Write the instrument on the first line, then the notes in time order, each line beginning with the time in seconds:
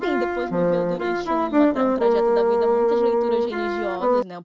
bassoon
0.00 F4
0.50 F3
0.98 F4
1.25 E4
1.51 D4
1.74 C4
1.99 A#3
3.51 F4
3.99 B3